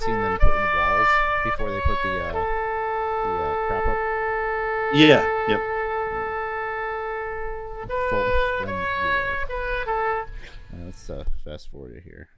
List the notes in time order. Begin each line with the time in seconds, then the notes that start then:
0.00 A4
0.39 D5
1.57 C#5
2.33 A4
7.88 B4
8.66 C#5
9.49 B4
9.85 A4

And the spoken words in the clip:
seen them put in walls before they put the uh the uh crap up. yeah, yep. Yeah. Foam foam Euler. All right, let's uh fast forward it here.